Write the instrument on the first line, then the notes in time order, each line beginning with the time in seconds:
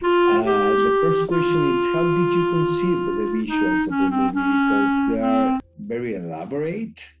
clarinet
0.01 F4
0.44 G4
1.28 F4
3.47 D#4
3.88 C#4
4.09 C4
4.32 C#4
5.18 C4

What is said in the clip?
Uh, the first question is How did you conceive the visuals of the movie? Because they are very elaborate